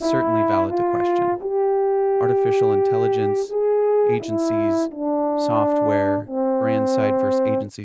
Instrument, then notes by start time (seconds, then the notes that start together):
horn
0.00 E4
0.69 F4
1.40 G4
3.49 G#4
4.20 E4
4.91 D4
6.26 C4